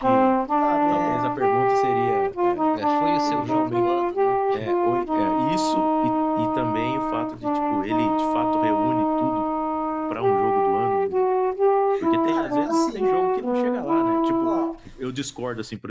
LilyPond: \new Staff \with { instrumentName = "saxophone" } { \time 4/4 \tempo 4 = 130 c'4 d'2 g'4~ | g'4 f'8 dis'8 d'4. dis'8 | f'4 g'4 f'4 dis'4~ | dis'1 |
d'4 dis'2.~ | dis'2 g'2 | fis'4 g'4 e'4 d'8 e'8 | fis'4 b4 e'2 | }